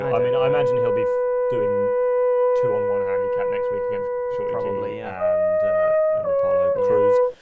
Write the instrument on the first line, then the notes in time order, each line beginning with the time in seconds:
horn
0.00 B4
5.17 D#5
6.24 C#5
6.75 B4